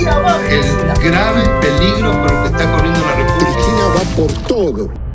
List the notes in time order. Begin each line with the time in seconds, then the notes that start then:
0.00 G3 G4 B4 D5
1.01 C4 C5 E5
1.99 D4 F4 B4 F5
2.51 E4 G4 C5 G5
2.99 F4 A5
3.51 A#3 D5 A#5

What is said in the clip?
El grave peligro por el que está corriendo la República. Cristina va por todo.